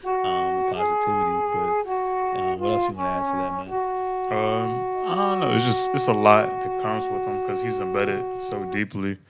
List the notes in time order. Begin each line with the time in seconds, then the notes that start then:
0.03 F#4
0.75 G#4
1.84 F#4
2.56 F4
2.91 C#4
3.66 F#4